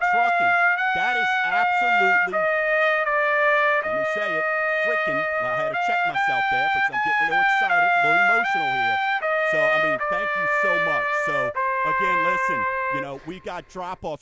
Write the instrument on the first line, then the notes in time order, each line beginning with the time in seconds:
trumpet
0.00 F5
0.77 F#5
1.51 F5
2.32 D#5
3.05 D5
3.83 D#5
5.73 F5
6.14 G5
6.91 G#5
7.30 G5
7.69 F5
8.44 G5
9.21 D#5
9.99 D5
11.55 C5